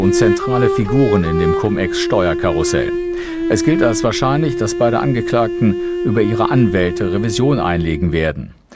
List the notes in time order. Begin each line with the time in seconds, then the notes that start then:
0.00 F4
0.39 G4
0.85 G#4
1.23 G4
1.66 F4
3.26 E4
4.10 F4